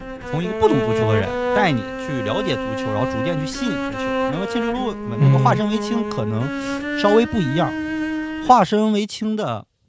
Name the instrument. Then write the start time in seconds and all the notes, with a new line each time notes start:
cello
0.00 C4
0.21 B3
0.42 A3
1.24 B3
1.66 C4
3.54 C#4
3.93 C4
4.34 A#3
4.76 G#3
6.40 C#4
6.81 D4
7.22 D#4